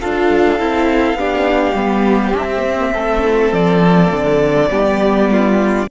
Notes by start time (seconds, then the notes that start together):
0.00 D4 F4 A4 F5
0.59 C4 E4
1.13 B3 D4 G4
1.75 G3 B3
2.35 C4 E5
2.92 A3 A4
3.52 F3 D5
4.11 D3
4.69 G3 B3 G4
5.31 F4